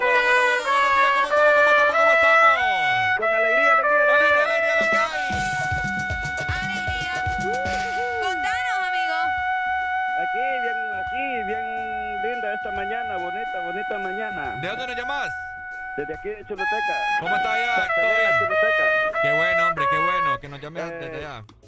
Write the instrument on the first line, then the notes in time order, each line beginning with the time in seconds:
trumpet
0.00 B4
0.64 C#5
1.30 D5
1.92 E5
2.56 F#5
3.21 E5
3.82 D5
4.45 E5
5.09 F#5
16.57 G#5
17.25 F#5
17.88 E5
18.49 D#5
19.13 E5
19.76 C#5